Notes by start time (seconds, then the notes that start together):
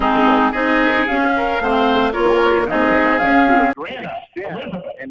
0.00 G#3 C4 D#4 G#4
0.51 C4 D#4 G#4 D#5
1.06 C#4 F5
1.36 A#4
1.60 A3 C4 C5
2.12 A#3 F4 A#4 C#5
2.67 C4 D#4 G#4 D#5
3.18 C#4 F5
3.45 C4